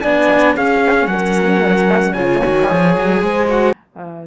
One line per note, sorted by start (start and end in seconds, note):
0.00 0.56 B3
0.00 0.56 D4
0.00 0.55 D5
0.00 0.53 G#5
0.55 1.07 C#4
0.55 2.16 C#4
0.55 1.08 G#4
0.55 1.07 F5
1.07 2.13 F#3
1.07 2.14 A#4
1.07 2.13 F#5
2.13 2.41 C#3
2.13 2.41 F4
2.13 3.20 C#5
2.13 3.45 G#5
2.41 2.70 D#3
2.41 2.68 F#4
2.68 2.95 F3
2.68 3.47 G#4
2.95 3.21 F#3
3.21 3.73 G#3
3.21 3.73 C5
3.48 3.73 F#4
3.48 3.73 F#5